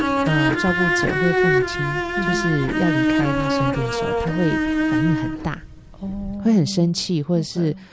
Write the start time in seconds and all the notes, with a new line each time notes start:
0.00 C#4
0.26 D#4
0.54 F4
1.10 F#4
1.61 F4
2.71 D#4
3.24 C#4
3.74 A#3
4.27 D#4